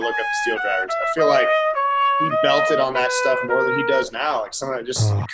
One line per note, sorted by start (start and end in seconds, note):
0.00 0.56 G#5
0.56 0.85 F#5
0.87 1.17 E5
1.18 1.74 D#5
1.74 2.30 C#5
2.30 2.88 D#5
2.93 3.49 B4
3.49 4.07 A#4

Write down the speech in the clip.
look up the Steel Drivers. I feel like he belted on that stuff more than he does now. Like some of that just